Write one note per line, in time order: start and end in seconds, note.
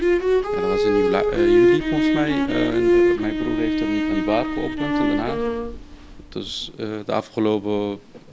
0.00 0.20 F4
0.20 0.43 F#4
0.43 1.35 G#4
1.36 1.79 F4
1.79 2.25 D#4
2.28 2.49 C#4
2.49 2.72 D#4
2.72 3.18 F4
3.19 4.77 D#4
4.77 5.23 D4
5.26 5.72 A#3